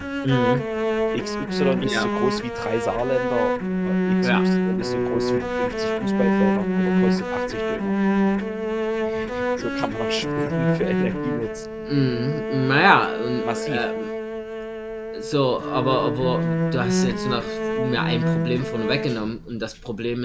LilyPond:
\new Staff \with { instrumentName = "cello" } { \time 4/4 \tempo 4 = 100 cis'8 b8 a4 gis8 fis8 gis4 | ais4 b4 fis2 | b,4 b8 a8 g4 fis4 | b8 a8 g4 a4. b8 |
cis'8 a8 d8 e8 fis8 d8 a4~ | a1~ | a2 d4 e4 | fis8 gis8 a4 e4 a4 | }